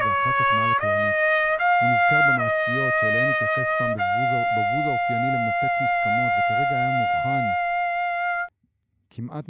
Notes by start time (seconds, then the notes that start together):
0.00 C#5
0.79 D#5
1.59 F5
2.38 D#5
3.98 F5